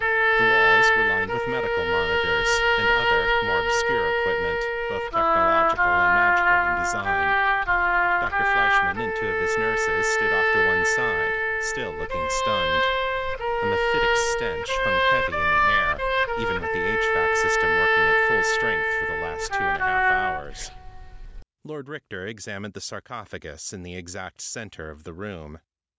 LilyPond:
\new Staff \with { instrumentName = "oboe" } { \time 4/4 \tempo 4 = 94 a'2 ais'2~ | ais'1 | e'4 f'2 g'4 | f'4 g'4 a'2~ |
a'2. c''4~ | c''4 ais'2 c''4 | d''4 c''8 ais'8 a'2~ | a'2~ a'8 g'8 fis'4 | }